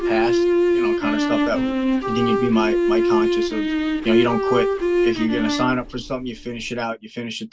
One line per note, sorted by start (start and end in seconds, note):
0.00 1.00 F4
1.00 1.50 D4
1.50 2.00 C4
2.01 2.51 G4
2.54 3.50 F4
3.50 4.00 D#4
4.05 4.27 F4
4.27 4.78 G4
4.80 5.15 F4
5.15 5.28 D#4
5.28 5.78 D4